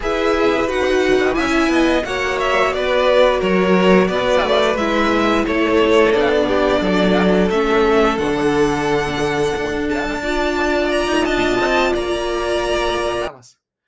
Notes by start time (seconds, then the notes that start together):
0.00 E4 G#4 B4 E5
0.68 D#4 F#4 F#5
1.33 C#4 E4 E5 G#5
1.68 B3 D#5
2.04 A#3 F#4 C#5 F#5
2.39 E5
2.72 B3 B4 D5
3.39 F#3 A#4 C#5
4.07 B3 B4 D5
4.42 A3
4.75 G#3 E4 E5
5.46 A3 A4 C#5
6.12 B3 D4 D5
6.47 G4
6.81 F#3 A4
7.50 A3 C#4 E5
8.17 D3 D4 F#5
9.54 D4
9.90 A5
10.22 F4 D5
10.91 A#5
11.07 D#4
11.24 D4 D#5 A5
11.59 C4
11.92 A#3 D5 A#5